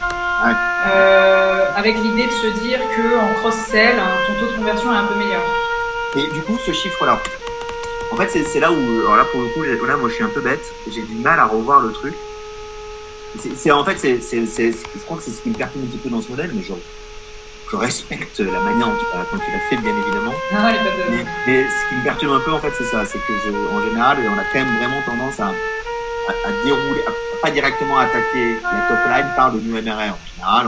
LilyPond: \new Staff \with { instrumentName = "oboe" } { \time 4/4 \tempo 4 = 65 f'2 ais'4 a'4 | c''4 ais'2 c''4 | ais'1 | gis'1~ |
gis'1 | ais'4 gis'8 ais'8 c''4 gis'4 | ais'8 b'8 cis''8 ais'8 gis'4. a'8 | ais'2 a'4 f'4 | }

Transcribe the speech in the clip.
Ouais. Euh, avec l'idée de se dire que en cross-sell, hein, ton taux de conversion est un peu meilleur. Et du coup, ce chiffre-là, en fait, c'est là où, alors là, pour le coup, là, moi, je suis un peu bête, j'ai du mal à revoir le truc. C'est en fait, c'est, c'est, je crois que c'est ce qui me perturbe un petit peu dans ce modèle, mais je, je respecte la manière dont tu l'as, dont tu l'as fait, bien évidemment. Non, il y a pas de... Mais, mais ce qui me perturbe un peu, en fait, c'est ça, c'est que je, en général, on a quand même vraiment tendance à, à, à dérouler, à, pas directement attaquer la top line par le new MRR. En général,